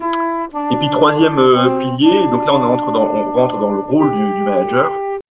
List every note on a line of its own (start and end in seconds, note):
0.00 0.48 E4
0.51 1.50 D4
1.51 2.00 C4
2.00 3.95 D4
3.95 5.19 G4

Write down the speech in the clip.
Et puis troisième euh, pilier, donc là on rentre dans, on rentre dans le rôle du, du manager,